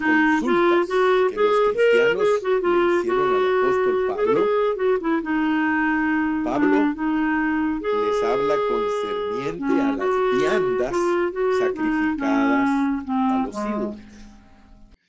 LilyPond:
\new Staff \with { instrumentName = "clarinet" } { \time 4/4 \tempo 4 = 138 dis'4 f'4 fis'4 gis'4 | ais'4 gis'8 fis'8 f'4 fis'4~ | fis'4. gis'16 a'16 gis'4 fis'8 e'8 | dis'2. d'4 |
dis'2 gis'2~ | gis'2 cis'4 fis'4~ | fis'4 f'4 fis'4 dis'4 | cis'2 c'4 gis4 | }